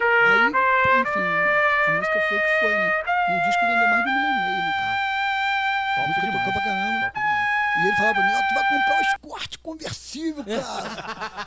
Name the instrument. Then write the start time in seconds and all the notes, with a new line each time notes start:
trumpet
0.00 A#4
0.53 C5
1.04 D5
2.01 D#5
3.06 F5
4.06 G5
7.14 G#5
8.14 G5